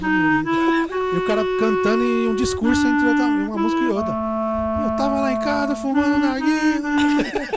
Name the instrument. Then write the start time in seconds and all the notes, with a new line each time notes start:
clarinet
0.01 D#4
0.43 E4
0.89 F#4
2.61 D4
3.54 E4
3.93 A3
5.90 D4
6.37 D#4
6.79 D4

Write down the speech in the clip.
na minha orelha. E o cara cantando em um discurso entre outra, uma música e outra. E eu tava lá em casa fumando narguila